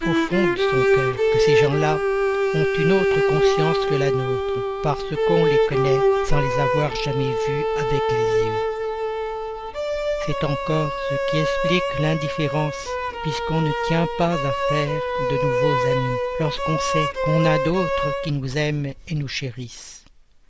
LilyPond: \new Staff \with { instrumentName = "violin" } { \time 4/4 \tempo 4 = 105 e'8 f'8 g'4 a'4 g'4~ | g'1~ | g'4 a'4 g'4 b'4 | a'1~ |
a'4 d''4 cis''2~ | cis''2~ cis''8 b'8 ais'4~ | ais'4 cis''4 b'2~ | b'4 cis''4 c''4 cis''4 | }